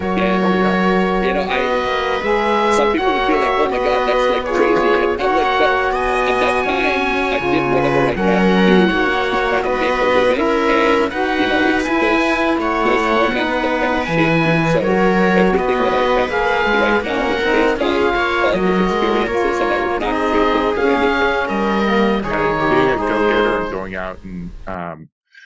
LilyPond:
<<
  \new Staff \with { instrumentName = "oboe" } { \time 4/4 \tempo 4 = 81 cis''2 dis''4 e''4 | fis''8 e''8 dis''4 cis''4 fis''4 | gis''2. fis''4~ | fis''4 dis''4 e''4 fis''4 |
gis''4 fis''2 gis''4 | cis''4 dis''4 f''4 fis''4 | f''4 dis''4 cis''4 dis''4 | f''4 dis''4 cis''4 c''4 | }
  \new Staff \with { instrumentName = "viola" } { \time 4/4 ais'2 b'2 | cis''4 b'4 gis'4 cis''4 | dis''4 cis''4. b'8 ais'4 | cis''4 b'4 ais'4 b'4~ |
b'4 cis''4 b'2 | ais'4 b'2 ais'4 | gis'8 cis''8 ais'2 gis'4~ | gis'4 ais'4 gis'8 g'8 gis'4 | }
  \new Staff \with { instrumentName = "saxophone" } { \time 4/4 fis'2. gis'4 | fis'2 f'4 fis'4~ | fis'2 f'4 cis'4 | fis'2 e'4 fis'4 |
e'2 dis'4 e'4 | fis'2 gis'4 cis'8 dis'8 | f'4 fis'4 f'4 dis'4 | cis'4. ais8 dis'2 | }
  \new Staff \with { instrumentName = "cello" } { \time 4/4 fis2 b8 ais8 gis4 | ais4 b2 ais4 | b4 cis'4 cis4 fis4 | ais4 b4 cis'4 dis'4 |
e'4 a4 b4 e4 | fis4 b4 ais8 gis8 ais8 c'8 | cis'8 ais8 fis8 gis8 ais4 c'4 | cis'4 g4 dis4 gis4 | }
>>